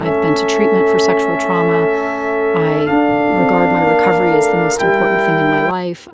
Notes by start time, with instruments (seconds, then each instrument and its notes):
0.00 tuba A3, trombone C#4, horn A4, trumpet E5
2.85 trombone D4, tuba D4, trumpet F5
3.36 tuba C4
3.83 tuba A#3, horn A#4
4.29 tuba A3
4.78 tuba G3, trombone E4, trumpet G5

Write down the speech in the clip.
I've been to treatment for sexual trauma. I regard my recovery as the most important thing in my life.